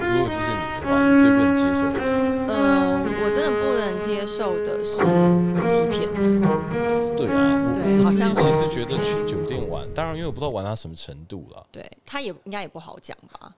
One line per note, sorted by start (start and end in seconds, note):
0.00 0.26 F4
0.26 0.82 D#4
0.83 1.95 C#4
1.98 2.52 C4
2.52 3.04 C#4
3.04 5.00 G#3
5.03 5.59 F3
5.61 5.89 A#3
5.90 6.16 G#3
6.16 6.44 G3
6.44 6.71 D#3
6.71 7.26 A#3
7.26 7.81 C#4
7.81 8.37 G3
8.40 8.95 D#3
8.95 9.51 G#3